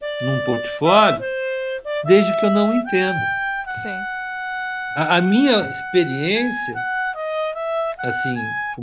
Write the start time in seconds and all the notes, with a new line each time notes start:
0.01 D5
0.84 E5
1.19 C5
1.84 D5
2.04 E5
2.85 G5
3.65 F#5
6.34 G#5
6.73 F#5
7.14 D#5
7.54 E5
7.97 F#5
8.34 G#5